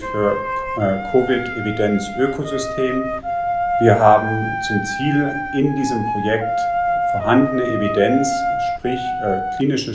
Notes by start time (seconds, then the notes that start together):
0.01 C5
0.79 F5
2.40 D#5
3.21 F5
4.00 G5
5.62 G#5
6.40 F5
7.20 D#5
7.97 F5
8.81 F#5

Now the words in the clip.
für äh, Covid-Evidenz-Ökosystem. Wir haben zum Ziel, in diesem Projekt vorhandene Evidenz, sprich äh, klinische